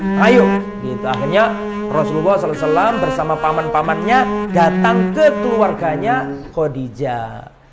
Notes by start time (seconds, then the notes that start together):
0.00 G3
0.60 G#3
2.55 C#4
2.90 C4
3.19 A#3
3.86 G#3
4.48 F#3
5.13 G#3
5.78 C#3